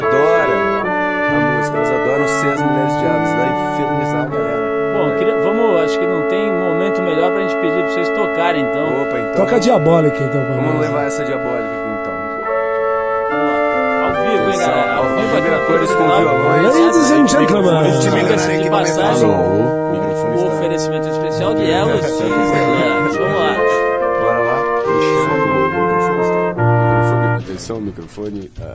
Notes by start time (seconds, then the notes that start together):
0.00 A3 E4 A4 C#5
0.42 G3
0.82 F#3 D4 D5
1.28 D3
1.69 A3 E5
2.16 C#4
2.54 D3 D4 F#5
3.00 E3
3.41 F#3
3.87 D3
4.27 A3 C#4 E5
12.44 A4 C#5
13.29 D4 D5 F5
13.72 C4
14.13 B3 G4 G5
14.58 F5
14.98 C4 C5 E5
15.43 A#3
15.85 A3 F4 F5
16.71 A#3 A#4 D5
17.57 D#3 D#4 G5
21.43 D#4
22.28 D4 F4 F5
23.13 G3 G4 D#5
23.55 A3 F4 C5
23.99 A#3 D5
24.44 A#4
24.83 D#3 G4 C5
25.28 C4 A4
25.50 G4
25.71 F3 F4 A4
26.16 D#4
26.55 A#2 D4 F4 A#4